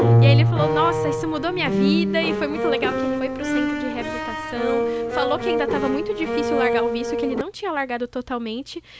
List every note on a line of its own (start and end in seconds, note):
0.00 0.57 A#2
0.57 1.65 D#3
1.65 2.23 G3
2.26 2.54 G#3
2.54 2.83 A#3
2.86 3.41 C4
3.41 3.98 D4
4.00 4.56 D#4
4.56 5.10 A#3
5.10 5.39 B3
5.39 5.68 A#3
5.71 6.24 G#3
6.24 7.39 A#3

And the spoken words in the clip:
E aí ele falou: "Nossa, isso mudou minha vida" e foi muito legal que ele foi pro centro de reabilitação, falou que ainda tava muito difícil largar o vício, que ele não tinha largado totalmente,